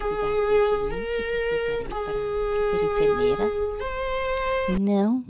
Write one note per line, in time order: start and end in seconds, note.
0.00 0.90 G#4
0.90 1.86 A#4
1.90 3.80 G#4
3.80 4.75 C5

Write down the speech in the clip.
cuidar de gente, me preparei para, ser enfermeira. Não